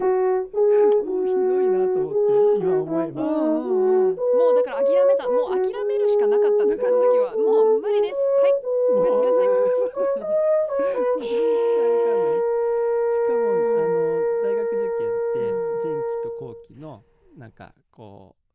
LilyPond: \new Staff \with { instrumentName = "horn" } { \time 4/4 \tempo 4 = 115 fis'4 gis'4 fis'2 | gis'4 fis'8 e'8 dis'4 fis'4 | b'4 cis''4 b'8 fis'8 gis'4~ | gis'4 b'4 a'4 gis'8 cis''8~ |
cis''8 b'2~ b'8 cis''8 dis''8~ | dis''8 cis''8 b'8 ais'2~ ais'8~ | ais'1~ | ais'1 | }